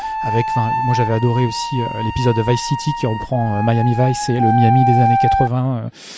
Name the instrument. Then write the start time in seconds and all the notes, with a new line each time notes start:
flute
0.00 A5
1.09 A#5
3.31 G#5
4.38 G5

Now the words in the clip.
avec, moi j'avais adoré aussi euh, l'épisode de Vice City qui reprend Miami Vice et le Miami des années 80,